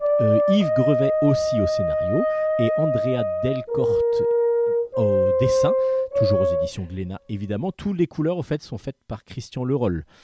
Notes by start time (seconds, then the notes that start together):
0.00 D5
0.60 D#5
3.67 A#4
4.92 C5
6.11 C#5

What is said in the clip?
euh, Yves Grevet aussi au scénario et Andrea Delcorte au dessin, toujours aux éditions Glénat évidemment. Toutes les couleurs au fait sont faites par Christian Leroll.